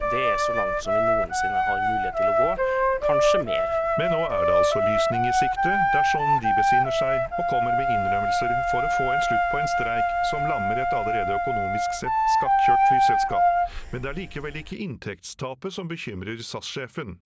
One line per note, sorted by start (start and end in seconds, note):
0.00 0.84 D5
0.84 1.27 E5
1.29 2.13 F#5
2.13 2.56 E5
2.57 3.00 C5
3.00 3.43 D5
3.45 4.30 E5
4.30 4.70 D5
4.70 5.11 E5
5.11 5.54 F#5
5.56 6.18 G5
6.18 6.40 A5
6.43 6.84 G5
6.84 7.27 E5
7.30 12.02 F5
12.04 12.44 A5
12.44 13.28 G5
13.28 13.71 F5